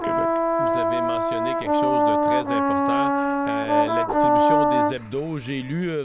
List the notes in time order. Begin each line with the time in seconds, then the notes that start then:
0.00 E4
1.64 D4
2.44 C#4
3.66 D4
3.86 E4
4.12 D4